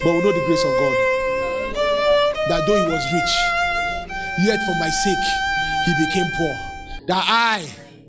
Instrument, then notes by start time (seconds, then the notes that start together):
violin
0.00 C5
1.74 D5
2.34 D#5
2.89 F5
4.08 G5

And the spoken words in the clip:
But we know the grace of God. That though he was rich, yet for my sake he became poor. That I,